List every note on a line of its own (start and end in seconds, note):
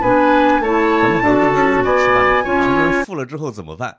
0.00 0.59 B3
0.00 0.63 D4
0.00 0.61 B4
0.00 0.62 G#5
0.59 1.20 A3
0.59 1.24 E4
0.59 1.22 C#5
0.59 1.83 A5
1.22 1.52 D4
1.22 2.43 F#4
1.22 1.83 A4
1.53 1.83 C#4
1.84 2.45 B3
1.84 2.43 D5
1.84 3.05 G#5
2.43 3.05 C#4
2.43 3.04 F4
2.43 3.04 C#5